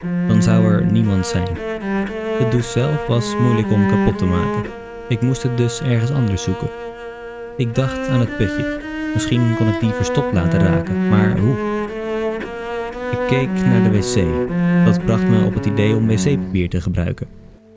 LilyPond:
\new Staff \with { instrumentName = "cello" } { \time 4/4 \tempo 4 = 116 f2 ais4 a8 g8 | a4 ais4 gis4 g4 | gis4 ais2.~ | ais2. c'4 |
d'4 dis'4 e'4 b4 | e4 fis4 gis4 a4 | ais4 b4 fis4 b,4 | f4 fis4 cis4 fis,4 | }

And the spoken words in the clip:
Dan zou er niemand zijn. De douche zelf was moeilijk om kapot te maken. Ik moest het dus ergens anders zoeken. Ik dacht aan het putje. Misschien kon ik die verstopt laten raken, maar hoe? Ik keek naar de wc. Dat bracht me op het idee om wc-papier te gebruiken.